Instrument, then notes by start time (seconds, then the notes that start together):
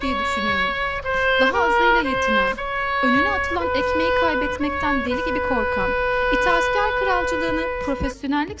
oboe
0.00 C#5
1.04 C5
1.53 A#4
2.04 C5
2.57 C#5
3.59 B4
4.59 C#5
5.09 B4